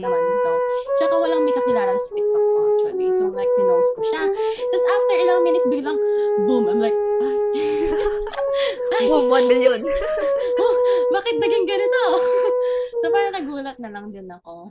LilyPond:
\new Staff \with { instrumentName = "horn" } { \time 4/4 \tempo 4 = 144 b'2 cis''4 b'4~ | b'4 gis'2 fis'4 | b'4. a'8 g'8 a'8 b'4~ | b'2 gis'2~ |
gis'1 | cis''4 b'2~ b'8 cis''8 | dis''8 cis''8 b'2 ais'4 | b'2. ais'4 | }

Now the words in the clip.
naman to. Tsaka walang may kakilala sa TikTok ko, actually. So, like, pinost ko siya. Tapos, after ilang minutes, biglang, boom, I'm like, ay. ay, Boom, 1 million. bakit naging ganito? so, parang nagulat na lang din ako.